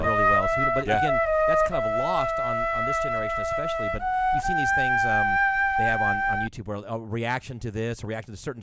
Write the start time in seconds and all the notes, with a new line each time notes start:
0.02 D#5
0.41 E5
0.87 F#5
1.07 E5
1.26 D#5
1.70 E5
3.99 F#5
4.42 G5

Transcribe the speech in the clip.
did really well. So, but Yeah. again, that's kind of lost on on this generation, especially. But you've seen these things um, they have on, on YouTube where a reaction to this, a reaction to certain.